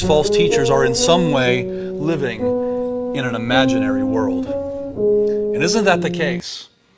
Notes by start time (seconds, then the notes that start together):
0.01 F#3
0.23 G#3
0.51 A#3
0.97 B3
1.44 F#3
2.39 B3
3.50 C4
4.45 C#4
4.96 G#3
5.93 F3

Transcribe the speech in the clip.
false teachers are in some way living in an imaginary world. And isn't that the case